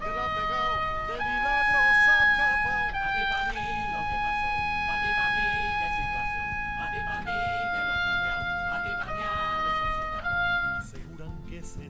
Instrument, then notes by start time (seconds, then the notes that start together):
oboe
0.00 D#5
1.18 G#5
2.93 G5
3.55 G#5
7.26 F5
9.07 D#5
10.23 F5